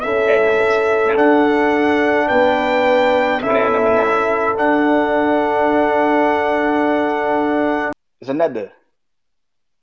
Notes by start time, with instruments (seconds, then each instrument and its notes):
0.00 tuba C#4, trombone E4, horn A4, trumpet E5
1.15 trombone D4, tuba D4, trumpet F#5
2.27 tuba B3, horn B4, trumpet G5
3.42 tuba C#4, trombone E4, horn A4, trumpet E5
4.55 trombone D4, tuba D4, trumpet F#5